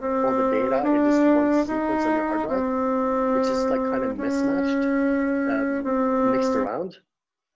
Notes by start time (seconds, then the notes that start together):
0.00 C4
0.82 D4
1.67 D#4
2.48 C4
4.17 C#4
5.83 C4